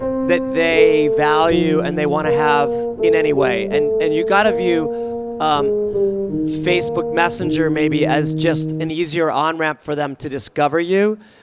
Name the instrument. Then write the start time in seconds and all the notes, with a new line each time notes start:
tuba
0.00 C4
0.73 A3
1.49 F3
2.23 A#3
2.98 A3
3.34 G3
3.70 A3
4.42 A#3
5.55 G#3
5.93 G3
6.29 D#3
6.65 A#3
7.40 D#3